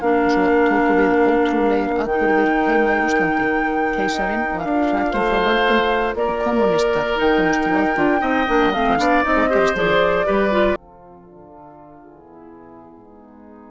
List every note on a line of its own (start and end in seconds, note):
0.00 2.04 A#3
0.00 2.07 D4
0.00 5.12 A#4
0.00 2.05 F5
2.04 4.09 D#3
2.04 4.63 D#4
2.04 4.59 G5
4.11 4.63 D#4
4.59 5.14 D4
4.59 7.15 F4
4.59 6.13 F5
5.12 6.14 A3
5.12 6.15 C5
6.14 7.17 A#3
6.14 8.20 A#4
6.14 7.18 D5
7.15 7.70 D#3
7.15 7.92 D#4
7.15 8.72 G5
7.70 7.95 D#4
7.95 8.21 D4
7.95 8.19 F4
8.19 8.47 C4
8.19 8.44 D#4
8.19 8.97 D#5
8.47 8.73 A#3
8.47 8.73 D4
8.72 8.98 A3
8.72 8.97 C4
8.72 9.23 F5
8.97 9.23 B3
8.97 9.22 D4
8.97 9.49 D5
9.22 9.74 C4
9.22 9.48 D#4
9.22 9.75 D#5
9.49 9.75 G4
9.49 10.26 C5
9.74 10.25 F3
9.74 10.25 G#4
9.74 10.76 D5
10.25 10.76 G3
10.25 10.51 G4
10.25 10.76 B4
10.51 10.76 F4